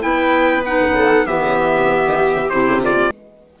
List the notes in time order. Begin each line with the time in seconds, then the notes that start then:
0.00 B3 E4 B4 G5
0.65 D#4 F#5
0.95 A4
1.25 E3 B3 G4 E5
2.49 C3 E4 C5
2.81 F4 D5